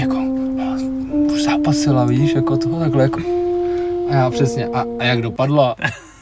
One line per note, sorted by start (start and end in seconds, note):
0.00 1.07 C4
1.10 2.17 D4
2.17 3.23 E4
3.23 4.30 F4
4.30 5.36 A#3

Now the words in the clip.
jako... Už zápasila, víš, jako toho takhle jako... A já přesně, a, a jak dopadla?